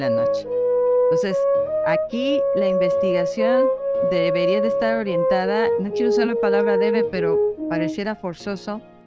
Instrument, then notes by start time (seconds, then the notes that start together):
horn
0.00 C#5
0.44 B4
1.28 C#5
1.66 D#5
2.10 C#5
3.36 C5
3.76 C#5
5.04 C5
5.42 A#4
5.88 G#4
6.28 A#4
7.13 G#4
7.57 D#4